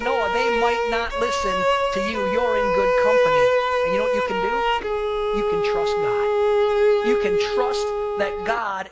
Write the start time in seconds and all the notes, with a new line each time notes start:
0.00 A#4
1.10 C#5
2.13 B4
4.28 A#4
4.82 G#4